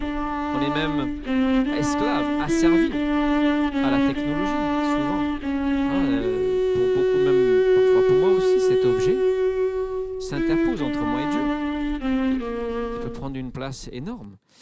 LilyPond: \new Staff \with { instrumentName = "viola" } { \time 4/4 \tempo 4 = 145 d'2. c'4 | d'2 e'4 d'4~ | d'4 cis'4 d'2~ | d'4 cis'2 fis'4~ |
fis'1~ | fis'1~ | fis'4 e'4 d'2~ | d'4 c'4 ais2 | }